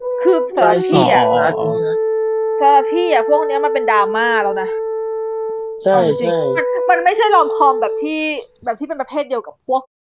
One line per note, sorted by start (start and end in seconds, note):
0.00 0.50 B4
0.50 1.01 F#4
1.01 1.49 B4
1.49 6.07 A4
6.07 7.09 B4
7.12 8.14 A4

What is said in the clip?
คือสำหรับใช่พี่อะอ๋ออาร์ตนี่นะสำหรับพี่อะพวกเนี้ยมันเป็นดราม่าแล้วนะใช่เอาจริงใช่ๆมันมันไม่ใช่รอมคอมแบบที่แบบที่เป็นประเภทเดียวกับพวก